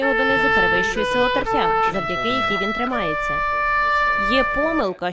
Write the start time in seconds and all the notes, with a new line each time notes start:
0.01 A4
0.95 B4
1.45 A4
1.93 E5
2.91 D5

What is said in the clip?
його донизу, перевищує силу тертя, завдяки якій він тримається. Є помилка,